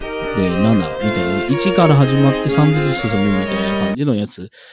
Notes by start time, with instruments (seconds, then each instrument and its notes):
0.00 cello D#4, viola G4, violin A#4 D#5
0.24 cello D4
0.48 cello C4, violin C5
0.75 cello A#3
1.00 cello A3, viola F4, violin F5
1.47 cello A#3, violin A#4 C#5
1.98 cello C4, viola D#4, violin G#4 D#5
2.47 viola C#4, cello C#4, violin F5
2.74 cello C4, viola F4
2.96 cello A#3, viola A#4, violin C#5
3.27 cello G#3
3.45 cello G3, violin D#5